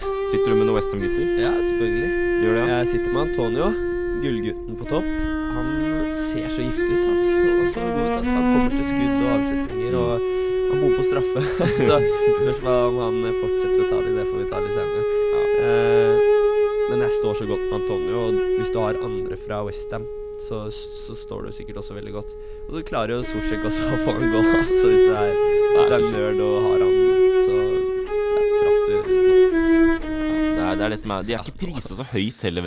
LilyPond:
\new Staff \with { instrumentName = "viola" } { \time 4/4 \tempo 4 = 62 g'4 f'2.~ | f'4 dis'2 f'4 | ais8 b8 cis'4 fis'2 | gis'4 fis'2 gis'4~ |
gis'2 fis'2 | gis'1 | dis'4 e'8 fis'8 gis'4 fis'4~ | fis'4 gis'4 fis'8 e'8 dis'4 | }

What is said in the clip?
sitter du med noen Westham-gutter? ja, selvfølgelig. Du gjør det, ja? Jeg sitter med Antonio, gullgutten på topp. Han ser så giftig ut. Han så, han så god ut. Altså. Han kommer til skudd og avslutninger, Mm. og han bor på straffe. så spørs om han fortsetter å ta de. Det får vi ta litt senere. Ja. Eh, men jeg står så godt med Antonio, og hvis du har andre fra Westham så, så står du sikkert også veldig godt. Og du klarer jo Sosjek også å få en goal. Altså hvis du er, hvis du er nerd og har han, så ja, traff du nå. Ja, det, er, det er det som er De er ikke prisa så høyt heller,